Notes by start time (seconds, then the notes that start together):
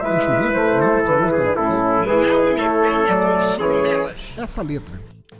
0.00 G#3 E4 B4 E5
0.53 A3 C5
0.80 A4
1.04 E3 B4
1.31 G#4
1.43 D4
1.55 A2 C#4 E4 A4
2.04 E3 E4 G#4 B4
2.56 A3 A4 C#5
3.08 F#3 A3 D5
3.58 E3 C#4 G#4 C#5